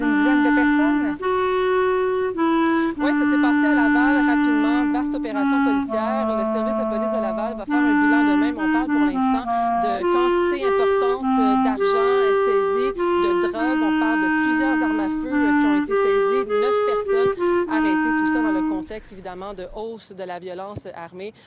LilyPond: \new Staff \with { instrumentName = "clarinet" } { \time 4/4 \tempo 4 = 102 d'2 fis'2 | e'4 d'2.~ | d'4 cis'4 a2~ | a4 d'4. dis'8 d'8 c'8 |
ais4 f'4 g'4 c'4 | g'2 f'4 dis'4~ | dis'2 d'4 g'4 | gis'4 g'8 f'8 dis'2 | }